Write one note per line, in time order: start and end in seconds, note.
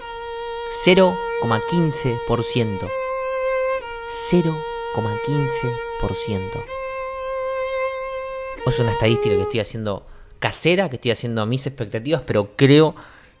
0.00 2.86 A#4
2.86 3.81 C5
3.81 6.66 A#4
6.66 8.57 C5
8.58 9.06 A#4
9.06 9.53 G#4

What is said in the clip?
0,15%. 0,15%. Es una estadística que estoy haciendo casera, que estoy haciendo a mis expectativas, pero creo